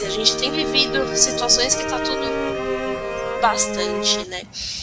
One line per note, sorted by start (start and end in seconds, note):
0.00 1.72 D#3
0.00 1.68 A#3
0.00 1.70 G4
0.00 4.23 D#5
1.68 2.14 D#4
1.68 3.37 G4
1.68 2.54 A#4
2.14 2.56 C#4
2.55 2.97 C4
2.55 4.24 C5
2.97 3.40 A#3
3.40 4.24 G#3
3.40 4.24 G#4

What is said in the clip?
E a gente tem vivido situações que está tudo bastante, né?